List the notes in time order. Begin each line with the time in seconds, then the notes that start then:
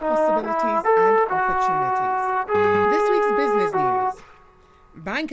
0.00 D#4
0.43 E4
0.84 A4
1.29 F#4
2.48 G#4
3.72 F#4